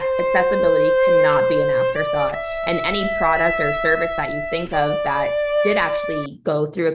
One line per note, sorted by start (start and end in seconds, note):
0.00 1.95 C5
1.95 2.32 D5
2.32 4.66 E5
4.71 6.26 D5